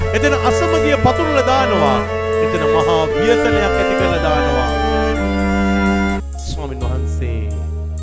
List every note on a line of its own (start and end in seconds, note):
0.00 1.55 A3
0.00 1.03 A4
0.00 1.03 C#5
0.00 3.14 E5
1.04 2.05 B4
1.04 2.06 D5
1.57 2.06 G#3
2.05 3.09 A3
2.05 4.12 A4
2.05 3.10 C#5
3.11 3.63 D4
3.11 5.18 D5
3.11 4.15 F5
3.63 4.15 C4
4.14 4.64 B3
4.14 6.20 D4
4.14 5.14 G5
4.64 5.16 A3
5.14 6.20 G3
5.14 6.20 B4
5.14 6.17 F5